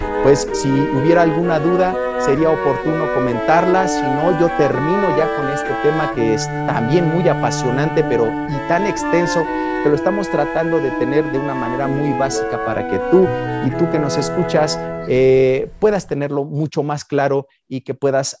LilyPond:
<<
  \new Staff \with { instrumentName = "flute" } { \time 4/4 \tempo 4 = 127 gis'4 ais'4 b'4 cis''4 | dis''4 cis''4 d''4 e''4 | fis''4 g''4 a''4 g''4~ | g''4 fis''2.~ |
fis''2 a''2~ | a''4 gis''2. | a''4 gis''4 fis''2~ | fis''4 e''2. | }
  \new Staff \with { instrumentName = "flute" } { \time 4/4 dis'4 ais'4. gis'8 fis'4~ | fis'4 ais'4 b'4 a'4~ | a'4 b'8 cis''8 d''2 | cis''4 a'2.~ |
a'2. d''8 c''8 | b'1 | cis''4 gis'4 cis''4 b'4~ | b'8 a'8 gis'2. | }
  \new Staff \with { instrumentName = "cello" } { \time 4/4 b4 dis'2 cis'4 | b4 fis'2 e'4 | d'4. e'8 fis'4 e'8 d'8 | e'4 d'2.~ |
d'2 e'4 f'4 | fis'4 e'2.~ | e'2.~ e'8 cis'8 | dis'4 b2. | }
  \new Staff \with { instrumentName = "tuba" } { \time 4/4 gis4 g4 gis4 ais4 | b4 fis4 b4 cis'4 | d'4 b4 fis8 g8 a4~ | a4 d2.~ |
d4 d'4 cis'4 d'4 | dis'4 e'2 dis'4 | cis'4 b4 a4 b4 | b,4 e2. | }
>>